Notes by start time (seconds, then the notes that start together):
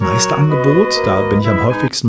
0.00 F#3 F#4 A#4 C#5
0.48 B3 B4 D#5
0.94 A#3
1.41 G#3 E4 E5
1.68 D#4 G#5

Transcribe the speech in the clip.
meiste Angebot. Da bin ich am häufigsten